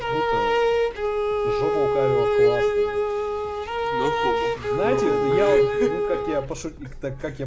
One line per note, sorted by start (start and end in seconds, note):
0.00 0.91 A#4
0.95 3.66 G#4
3.66 4.57 A#4
4.62 6.44 G#4